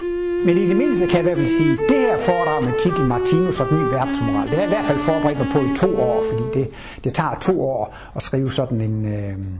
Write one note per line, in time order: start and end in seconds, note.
0.00 1.34 F4
1.35 1.77 E4
1.77 2.20 A4
2.20 2.65 A#4
2.67 2.88 A4
2.88 3.09 G4
3.09 3.54 F#4
3.56 4.00 G4
4.00 4.45 C#4
4.46 5.34 D4
5.34 5.78 C#4
5.79 6.69 A3